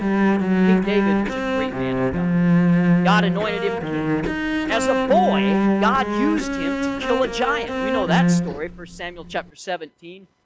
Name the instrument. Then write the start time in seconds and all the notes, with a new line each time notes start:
cello
0.00 G3
0.40 F#3
0.83 G3
1.28 C4
1.72 C3
2.12 F3
3.43 A#3
3.81 D#3
4.26 D#4
4.68 C4
5.09 G3
5.95 G#3
6.40 C#4
7.01 C4
7.26 A#3
7.68 C4
8.06 F3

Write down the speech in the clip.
King David was a great man of God. God anointed him king. As a boy, God used him to kill a giant. We know that story, 1 Samuel chapter 17.